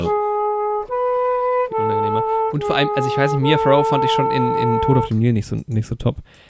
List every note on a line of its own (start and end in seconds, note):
0.00 0.85 G#4
0.88 1.68 B4
1.68 2.53 A4
2.56 3.40 G#4
3.40 5.09 A4